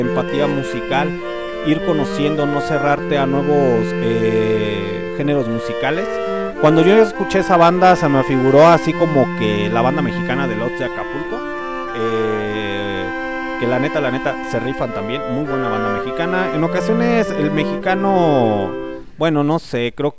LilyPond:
<<
  \new Staff \with { instrumentName = "clarinet" } { \time 4/4 \tempo 4 = 101 c''2 d''4. dis''8 | f''4 c''2.~ | c''4 d''4 e''4 f''4 | g''4 a''4 g''4 a''4~ |
a''1 | g''1~ | g''4 e''4 f''4 e''4 | d''2 c''2 | }
  \new Staff \with { instrumentName = "viola" } { \time 4/4 a'8 ais'8 c''2 ais'4~ | ais'4 a'2.~ | a'4 ais'2 a'4 | c''1~ |
c''2. d''4~ | d''4 c''2.~ | c''2 d''4 c''4~ | c''4 b'4 g'2 | }
  \new Staff \with { instrumentName = "clarinet" } { \time 4/4 f'2. g'4 | f'1~ | f'2 g'4 f'4 | e'4 f'4. e'8 f'4~ |
f'1~ | f'4 e'2.~ | e'4 a'4 g'2 | a'4 g'8 f'8 e'2 | }
  \new Staff \with { instrumentName = "cello" } { \time 4/4 f8 g8 a8 f8 ais8 a8 g4 | d8 dis8 f2.~ | f4 ais4 a8 g8 d'4 | c'8 ais8 a8 ais8 c'4 f4~ |
f2 f'8 e'8 d'8 c'8 | ais4 c'2.~ | c'2 b4 c'4 | f4 g4 c2 | }
>>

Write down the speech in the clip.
empatía musical, ir conociendo, no cerrarte a nuevos eh, géneros musicales. Cuando yo escuché esa banda se me figuró así como que la banda mexicana de Lots de Acapulco. eh, que la neta, la neta, se rifan también. Muy buena banda mexicana. En ocasiones el mexicano, bueno, no sé, creo